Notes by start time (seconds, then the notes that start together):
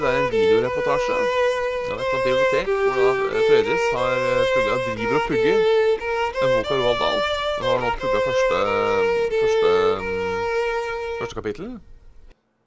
0.00 B4
0.31 A4
0.64 B4
1.97 C5
2.65 G4
3.32 A4
3.63 A#4
3.95 C5
4.96 A#4
5.31 A4
5.99 A#4
6.33 C5
6.63 D5
7.61 C5
7.79 A#4
7.99 C5
8.64 A#4
9.30 A4
9.98 A#4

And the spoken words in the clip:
Det er en videoreportasje av et eller annet bibliotek hvor da eh, Frøydis har eh, pugga, driver og pugger en bok av Roald Dahl. Du har nå pugga første, første, første kapittel.